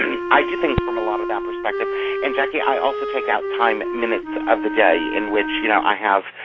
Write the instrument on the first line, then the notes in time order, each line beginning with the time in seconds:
clarinet
0.00 F4
1.68 G4
2.56 G#4
3.38 G4
3.80 F4
4.22 D#4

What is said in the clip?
i do things from a lot of that perspective and jacki i also take out time minutes of the day in which you know i have